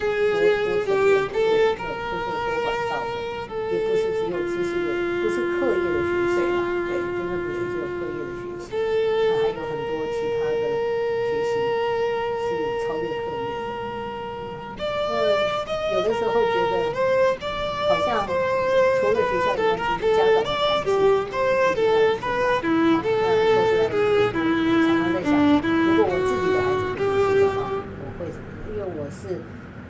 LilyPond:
\new Staff \with { instrumentName = "violin" } { \time 4/4 \tempo 4 = 69 gis'4 g'8 a'8 ais'2 | a'4 f'2.~ | f'2 a'4 ais'4~ | ais'1~ |
ais'4 d''4 dis''8 ais'4 c''8 | d''4 c''4 b'8 a'16 ais'16 a'8 d''8 | g'8 c''8 a'8 b'8 e'8 a'4 gis'8 | e'4 d'8 e'8 fis'4 g'4 | }